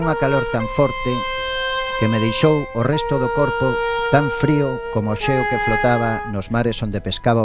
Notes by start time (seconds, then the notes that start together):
0.00 A#4
0.58 C5
2.91 A#4
5.20 G#4